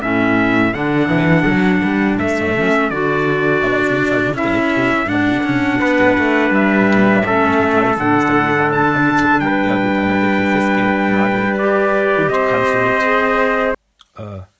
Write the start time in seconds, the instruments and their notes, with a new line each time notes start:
0.00 cello A2, clarinet C#4, trumpet A4 E5
0.73 cello D3, clarinet D4, trumpet F#5
1.08 cello E3
1.45 cello F#3
1.83 cello G3
2.18 cello A3, trumpet E5
2.56 clarinet C#4
2.90 cello D3, clarinet F#4, trumpet D5
3.62 cello D4
4.33 cello C#4, clarinet E4, trumpet E5
5.06 cello D4, clarinet D4, trumpet F#5
5.43 cello C#4
5.79 cello B3, trumpet B4
6.18 cello A3
6.50 cello G3, trumpet E5
7.25 cello A3, clarinet C#4, trumpet A4
7.96 cello D3, clarinet D4, trumpet F#5
8.72 trumpet A5
9.39 cello G3, trumpet B4 G5
11.58 clarinet G4, trumpet D5
12.28 cello C4, trumpet C5 D#5
13.02 clarinet G#4